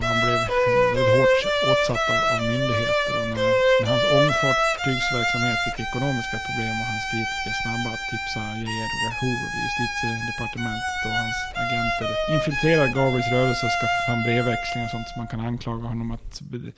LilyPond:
\new Staff \with { instrumentName = "violin" } { \time 4/4 \tempo 4 = 125 e''4 b'4 c''4 d''4 | e''4 d''2 c''4 | d''4 e''4 f''2 | g''1~ |
g''2 ais''4 gis''4~ | gis''2 fis''2 | f''4 dis''4 gis''4 f''4~ | f''1 | }